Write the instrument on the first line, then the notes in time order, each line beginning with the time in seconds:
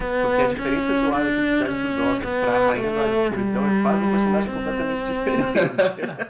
cello
0.00 B3
0.58 C#4
1.13 D4
1.66 C#4
2.23 B3
2.76 A3
3.35 G3
4.46 C4